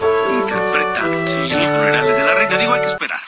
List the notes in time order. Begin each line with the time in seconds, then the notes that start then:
0.00 A3 E4 A4 C#5
0.24 G3
0.50 F#3 F#4 D5
0.99 E3 G4 B4 E5
1.23 C#5
1.49 D3 A4 D5 F#5
1.99 A3 C#5 E5
2.48 F#3 D5 F#5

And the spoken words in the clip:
interpreta en los funerales de la reina. Digo, hay que esperar.